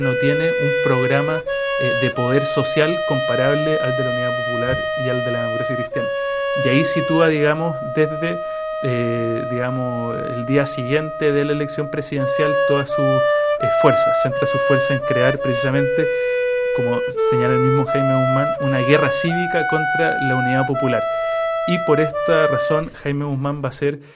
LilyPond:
\new Staff \with { instrumentName = "clarinet" } { \time 4/4 \tempo 4 = 84 b'2 cis''4 dis''4~ | dis''1~ | dis''16 cis''2 dis''4.~ dis''16~ | dis''1~ |
dis''4 cis''4 d''4 e''4 | cis''4 d''8 cis''8 b'2 | a'4 e''4 cis''4 fis''4~ | fis''4 e''2 d''4 | }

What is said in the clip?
no tiene un programa eh, de poder social comparable al de la unidad popular y al de la democracia cristiana. Y ahí sitúa, digamos, desde eh, digamos, el día siguiente de la elección presidencial todas sus eh, fuerzas, centra su fuerza en crear precisamente, como señala el mismo Jaime Guzmán, una guerra cívica contra la unidad popular. Y por esta razón, Jaime Guzmán va a ser